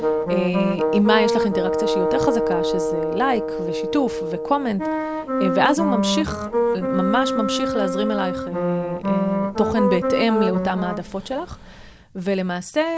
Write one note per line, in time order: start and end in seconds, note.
0.00 0.25 D#3
0.25 0.50 F3
0.52 0.76 G3
0.76 1.01 D#3
1.04 1.49 A#3
1.49 4.74 D#3
4.78 5.26 D#4
5.26 5.76 C4
5.76 6.25 G3
6.25 6.50 G#3
6.51 6.76 A#3
6.80 8.51 C4
8.51 9.01 F3
9.02 9.52 G3
9.54 9.74 A3
9.74 9.99 B3
10.00 10.25 C4
10.26 10.51 A3
10.52 10.74 F#3
10.74 10.99 G#3